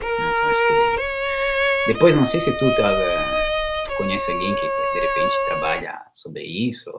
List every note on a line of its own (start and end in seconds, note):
0.02 0.97 A#4
0.97 1.94 C#5
1.94 3.88 D#5
3.88 5.82 C#5